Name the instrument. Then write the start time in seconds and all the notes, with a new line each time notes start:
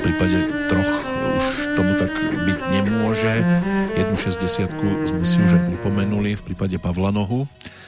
cello
0.00 D#4
0.49 D4
1.02 C4
1.55 D4
2.07 D#4
2.35 D4
2.59 C4
2.88 A#3
3.10 A3
3.38 F3
3.62 G3
3.88 A3
4.20 A#3
4.68 D#3
5.20 F3
5.72 A#2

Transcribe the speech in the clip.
prípade troch už tomu tak byť nemôže. Jednu 60 sme si už aj pripomenuli v prípade Pavla Nohu